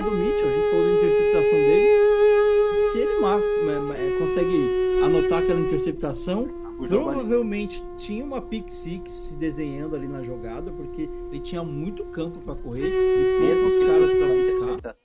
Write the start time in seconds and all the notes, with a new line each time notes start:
0.00 G#4
3.97 F#4
5.91 F4
12.80 F#4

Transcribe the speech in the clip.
do Mitchell, a gente falou da interceptação dele. Se ele ma- consegue anotar aquela interceptação, provavelmente tinha uma pick six se desenhando ali na jogada, porque ele tinha muito campo para correr e poucos caras para buscar.